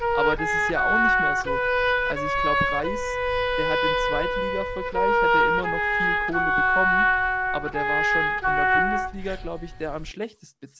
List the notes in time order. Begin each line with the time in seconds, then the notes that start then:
0.00 A#4
0.37 G#4
0.74 F#4
1.45 B4
2.14 C#5
2.83 B4
4.93 A#4
5.63 G#4
6.32 F#4
7.73 G#4
8.42 F#4